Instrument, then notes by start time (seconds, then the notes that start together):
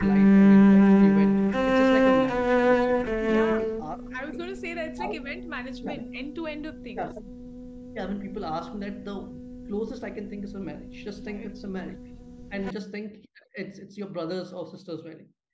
cello
0.01 G3
1.53 C4
2.29 B3
3.06 A3
3.79 B3